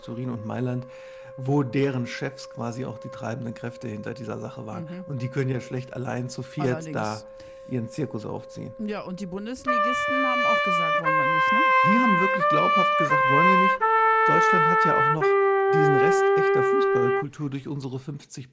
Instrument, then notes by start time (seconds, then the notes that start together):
trumpet
0.00 C5
9.66 D5
11.04 C5
12.39 D5
13.09 C5
13.80 A4
15.20 G4